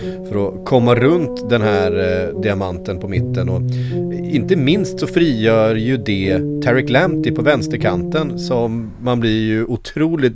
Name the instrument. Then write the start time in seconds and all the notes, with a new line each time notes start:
tuba
0.00 F#3
0.78 B3
1.57 G#3
2.33 F#3
3.14 B2
3.90 F3
4.70 F#3
5.44 C#3
6.23 D3
7.02 D#3
7.80 F3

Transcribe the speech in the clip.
för att komma runt den här eh, diamanten på mitten. Och inte minst så frigör ju det Tarek Lamptey på vänsterkanten som man blir ju otroligt